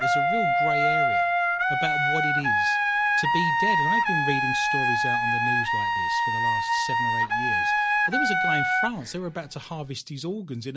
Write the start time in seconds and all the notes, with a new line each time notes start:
0.00 F5
1.59 F#5
2.43 G#5
3.23 A#5
4.05 G#5
5.65 A#5
7.29 G#5
8.11 F#5